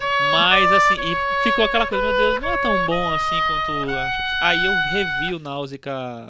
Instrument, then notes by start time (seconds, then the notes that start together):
oboe
0.00 C#5
0.50 D5
0.96 C#5
1.91 B4
2.42 C#5
2.90 D#5
3.87 F#5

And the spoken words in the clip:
mas assim, e ficou aquela coisa, meu Deus, não é tão bom assim quanto. Aí eu revi o Náusica